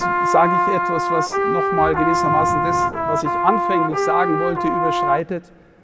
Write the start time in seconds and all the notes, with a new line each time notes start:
0.00 F4
1.32 G4
1.94 F4
2.92 E4
3.24 F4
3.92 G4
4.55 F4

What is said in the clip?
sage ich etwas, was nochmal gewissermaßen das, was ich anfänglich sagen wollte, überschreitet.